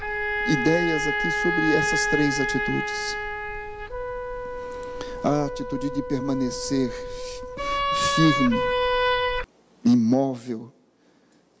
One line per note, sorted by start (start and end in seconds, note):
0.00 3.89 G#4
3.89 7.57 B4
7.57 8.49 C#5
8.50 9.42 B4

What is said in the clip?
ideias aqui sobre essas três atitudes. A atitude de permanecer firme, imóvel,